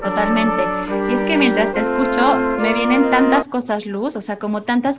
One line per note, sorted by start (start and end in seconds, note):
0.00 0.87 F#3
0.00 1.74 D4
0.00 0.87 A4
0.00 0.86 D5
0.87 1.73 G3
0.87 1.74 G4
0.87 1.72 A#4
1.72 2.59 A3
1.72 2.59 C4
1.72 3.42 F4
1.72 2.57 C5
2.57 3.42 A#3
2.57 2.99 A#3
2.57 3.00 D5
2.99 3.42 C4
2.99 3.42 D#5